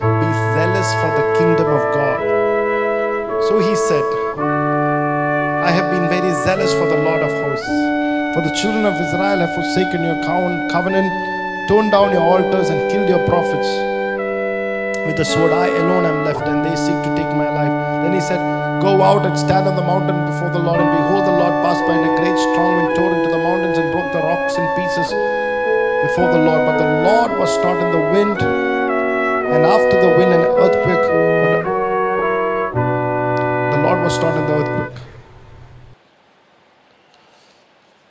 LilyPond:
<<
  \new Staff \with { instrumentName = "trumpet" } { \time 4/4 \tempo 4 = 55 cis''4. d''8 e''4 cis''4 | d''2 e''4 fis''4~ | fis''2 a''4 g''4~ | g''4 e''2 fis''4~ |
fis''2. a''4~ | a''4 gis''4. a''8 gis''4 | fis''4 e''4 fis''8 e''8 dis''4 | e''8 dis''8 cis''4 b'2 | }
  \new Staff \with { instrumentName = "horn" } { \time 4/4 a'2 b'4 a'4~ | a'1~ | a'2. b'4~ | b'2 a'2~ |
a'2. d''4 | b'2 cis''4 b'4~ | b'8 a'8 gis'4 fis'2 | b'8 gis'8 ais'4 fis'2 | }
  \new Staff \with { instrumentName = "trombone" } { \time 4/4 e'1 | fis'2 cis'4 d'4~ | d'1~ | d'2 cis'4 d'4~ |
d'2. fis'4~ | fis'4 e'2. | dis'4 e'4 cis'4 b4~ | b4 fis'8 e'8 d'2 | }
  \new Staff \with { instrumentName = "tuba" } { \time 4/4 a,4 a4 gis4 a4 | d2 a4 d'4~ | d'2 fis4 g4~ | g2 a4 d4~ |
d2. d'4 | dis'4 e'4 cis'4 gis8 a8 | b4 cis'4 ais4 b8 ais8 | gis8 e8 fis4 b,2 | }
>>